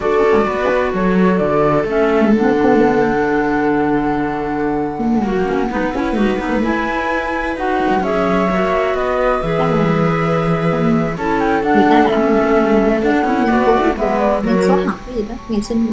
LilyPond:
<<
  \new Staff \with { instrumentName = "flute" } { \time 4/4 \tempo 4 = 129 d''2 cis''4 d''4 | e''4 fis''2.~ | fis''1~ | fis''2~ fis''16 gis''4.~ gis''16~ |
gis''16 fis''4 e''2 dis''8.~ | dis''16 e''2.~ e''8. | a''8 g''8 fis''4 e''2 | fis''2 e''8 d''8 cis''4 | }
  \new Staff \with { instrumentName = "viola" } { \time 4/4 a'4 b'4 a'2~ | a'1~ | a'2.~ a'16 fis'8.~ | fis'16 b'2.~ b'8.~ |
b'4~ b'16 cis''2 b'8.~ | b'1 | a'1~ | a'4 d''4 b'4 ais'4 | }
  \new Staff \with { instrumentName = "clarinet" } { \time 4/4 fis'1 | cis'4 d'2.~ | d'2.~ d'16 fis'8 cis'16~ | cis'16 dis'8 e'8 fis'8 dis'8 e'4.~ e'16~ |
e'16 fis'4 gis'4 fis'4.~ fis'16~ | fis'16 gis'2.~ gis'8. | e'4 d'4 cis'2 | d'8 e'8 fis'4 b4 fis'4 | }
  \new Staff \with { instrumentName = "cello" } { \time 4/4 d'8 cis'8 b4 fis4 d4 | a4 d2.~ | d2.~ d16 ais8.~ | ais16 b8 cis'8 dis'8 b8 e'4.~ e'16~ |
e'16 dis'4 cis'4 ais4 b8.~ | b16 e2.~ e8. | cis'4 d'4 a2 | d'8 cis'8 b8 a8 gis4 fis4 | }
>>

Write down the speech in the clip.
rất là hạnh phúc. Mình hơi cô đơn. Nhưng mà mình cũng hạnh phúc vì mình cô đơn. Tại vì ừ, chắc là không người ta bảo hôm gần đây có nghiên cứu về nhân số học cái gì đó ngày sinh